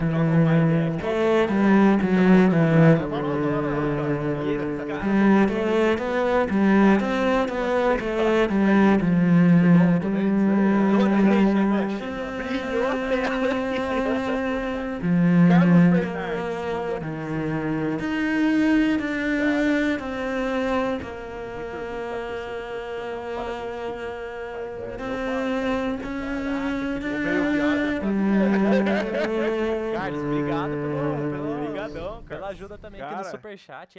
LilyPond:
\new Staff \with { instrumentName = "cello" } { \time 4/4 \tempo 4 = 60 e4 a8 g8 fis8 e8 d4~ | d4 g8 a8 b8 g8 c'8 b8 | a8 g8 f4 g2 | c'2. f4 |
ais4 dis4 dis'4 d'4 | c'4 ais2.~ | ais4 c'4 cis'4 d'4 | g4 a4 d2 | }